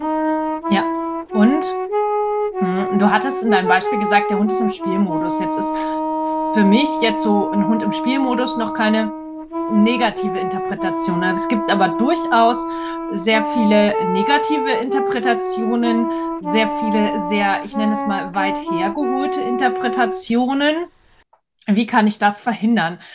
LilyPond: \new Staff \with { instrumentName = "saxophone" } { \time 4/4 \tempo 4 = 95 dis'4 e'4 fis'4 gis'4 | fis'4. gis'16 a'16 gis'4 fis'8 e'8 | dis'1~ | dis'2. e'4 |
fis'4 e'2.~ | e'4 d'4 a'4. g'8 | fis'4 e'4 d'2 | cis'4 d'8 e'8 fis'2 | }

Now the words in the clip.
Ja, und hm, du hattest in deinem Beispiel gesagt, der Hund ist im Spielmodus. Jetzt ist für mich jetzt so ein Hund im Spielmodus noch keine negative Interpretation. Es gibt aber durchaus sehr viele negative Interpretationen, sehr viele sehr, ich nenne es mal, weit hergeholte Interpretationen. Wie kann ich das verhindern,